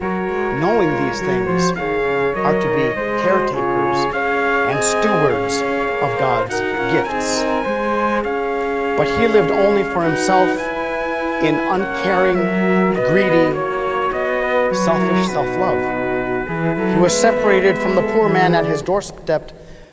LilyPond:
<<
  \new Staff \with { instrumentName = "trumpet" } { \time 4/4 \tempo 4 = 102 cis''2. f''4 | dis''2 cis''4 f''4 | gis''4 f''2 fis''4 | gis''2 f''2~ |
f''4 fis''4 gis''2 | fis''4 e''4 dis''4 cis''4 | dis''4 cis''4 b'2~ | b'4 e''2~ e''8 d''8 | }
  \new Staff \with { instrumentName = "flute" } { \time 4/4 ais'2~ ais'8 c''8 cis''4~ | cis''4 c''4 gis'4 cis''4 | dis''4 cis''4. c''8 ais'4 | gis'8 ais'8 c''4 cis''2~ |
cis''4 b'2. | cis''4 ais'4 b'4 cis''4~ | cis''8 b'4 ais'8 fis'2 | gis'8 a'8 b'4. a'8 gis'4 | }
  \new Staff \with { instrumentName = "horn" } { \time 4/4 fis'4 f'4 fis'4 gis'4 | ais'4 gis'8 fis'8 f'4 gis'4~ | gis'2. fis'8 f'8 | dis'4 gis'2.~ |
gis'4 fis'4 e'2 | cis'4 fis'2.~ | fis'4. e'8 dis'2 | e'4 b2 e'4 | }
  \new Staff \with { instrumentName = "cello" } { \time 4/4 fis8 gis8 ais8 gis8 fis8 f8 dis8 cis8 | fis8 dis8 gis4 cis4 cis'4 | c'4 cis'4 ais4 dis'8 cis'8 | c'4 gis4 cis'2~ |
cis'4 dis'4 e'2 | ais4 fis4 b4 ais4 | b4 fis4 b,2 | e8 fis8 gis8 a8 gis4 e4 | }
>>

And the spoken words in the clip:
knowing these things, are to be caretakers and stewards of God's gifts. But he lived only for himself in uncaring, greedy, selfish self love. He was separated from the poor man at his doorstep